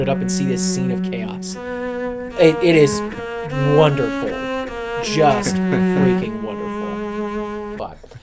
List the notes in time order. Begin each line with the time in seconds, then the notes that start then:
0.01 F#3
1.54 B3
2.31 A#3
2.73 G#3
3.13 A#3
3.50 C4
3.89 C#4
4.30 C4
4.67 A#3
5.06 G#3
5.46 F#3
6.22 G#3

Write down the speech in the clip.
it up and see this scene of chaos. It, it is wonderful, just freaking wonderful. But